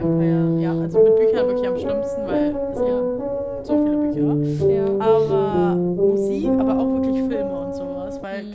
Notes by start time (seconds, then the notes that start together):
0.00 E3
0.93 A3
1.34 B3
1.83 C#4
2.31 D4
2.52 C#4
2.75 B3
3.18 C#4
3.68 D4
4.13 D3
4.59 G3
5.03 A3
5.28 G3
5.53 F3
5.96 G3
6.44 C4
7.31 C#4